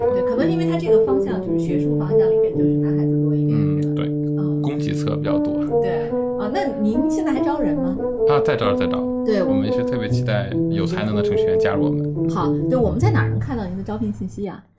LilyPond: \new Staff \with { instrumentName = "tuba" } { \time 4/4 \tempo 4 = 143 b4 e4 a8 g8 fis8 e8 | d4 a4 d2~ | d1~ | d8 d'4 ais4 b4 cis'8~ |
cis'8 dis'4 e'8 d'8 c'8 b8 a8~ | a8 b2 c'8 b4 | b,4 e4 fis8 gis8 a4 | d4 e8 d8 e8 d,8 a,4 | }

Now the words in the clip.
对，可能因为他这个方向就是学术方向里边就是男孩子多一点，嗯，对，嗯，供给侧比较多。对，啊，那您现在还招人吗？啊，在招，在招。对，我们是特别期待有才能的程序员加入我们。好，对，我们在哪儿能看到您的招聘信息啊？